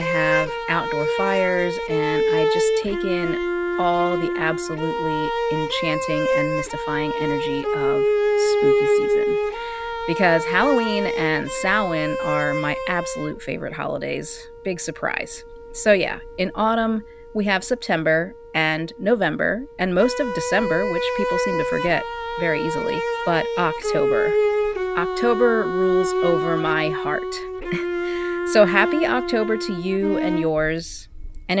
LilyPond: \new Staff \with { instrumentName = "violin" } { \time 4/4 \tempo 4 = 63 c''8 ais'4. a'4 f'4~ | f'4 ais'4 c''4 ais'4 | gis'2 ais'2 | c''2 ais'2~ |
ais'1~ | ais'4 b'2 ais'4~ | ais'4 gis'4 fis'2~ | fis'4 f'2~ f'8 dis'8 | }